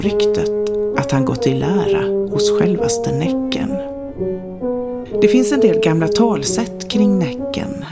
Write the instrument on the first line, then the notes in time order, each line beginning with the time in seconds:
tuba
0.02 G#3
0.93 C#4
1.16 C4
1.37 A#3
1.60 G#3
1.83 G3
2.30 G#3
2.78 A#3
3.23 C4
3.67 C#4
4.18 F#3
4.60 B3
5.11 G#3
5.55 A3
5.99 G#3
6.46 F#3
6.92 B3
7.38 C#4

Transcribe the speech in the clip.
ryktet att han gått i lära hos självaste Näcken. Det finns en del gamla talsätt kring Näcken,